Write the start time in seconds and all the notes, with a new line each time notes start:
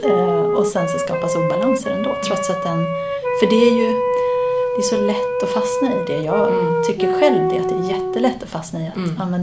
0.00 G#4
0.73 C#5
1.09 C5
1.81 C#5
3.21 B4
6.27 A#4
6.94 F#4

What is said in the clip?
eh, och sen så skapas obalanser ändå trots att den... För det är ju det är så lätt att fastna i det. Jag Mm. tycker själv det, att det är jättelätt att fastna i att Mm. ah, men